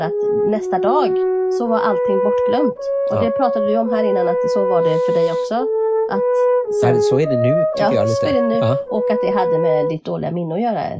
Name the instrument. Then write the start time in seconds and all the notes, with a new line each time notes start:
horn
0.00 G#4
0.54 F#4
1.64 B4
2.76 C#5
3.84 B4
5.56 A4
6.10 B4
6.64 G#4
7.23 D#5
7.72 C#5
8.86 B4